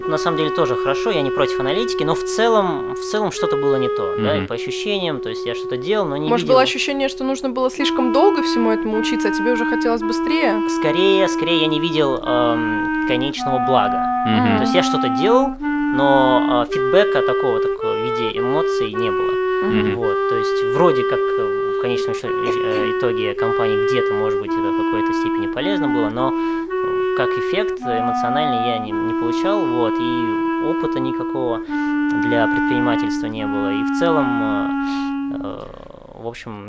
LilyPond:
\new Staff \with { instrumentName = "clarinet" } { \time 4/4 \tempo 4 = 54 fis'2. gis'4 | fis'2. e'4 | dis'4 e'2 dis'4 | b4 c'4 d'4 g'4 |
a'8 g'8 fis'4 g'2 | fis'4 g'4 e'4 d'8 e'8 | fis'4 b4 e'2~ | e'8 d'4. cis'2 | }